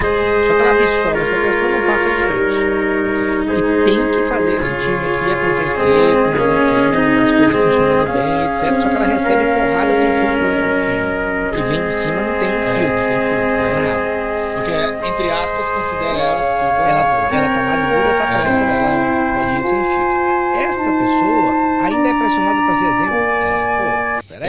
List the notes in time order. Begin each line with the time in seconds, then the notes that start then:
0.00 G#3 G#4 C5 D#5
1.13 F4 A#4 C#5
2.27 G3 D#4
3.46 G#3 G#4 C5
4.61 C#3 F4 C#5
5.75 G#3 C4 D#5
6.35 A#3 C#4
6.91 C4 D#4
7.51 G#3 C4
8.05 C#4 F5
8.67 C4
9.23 A#3 A#4
9.80 G#3
10.39 F#3 D#5
11.51 G#3 C4 G#4
14.99 G#4 C5
16.11 C#4 C#5 F5
17.29 C4 A#4 G5
17.87 A#3
18.44 C4 E4 C5
19.60 F4 G#5
20.76 D#4 A5
21.90 D4 D5 A#5
23.05 A#3 G#5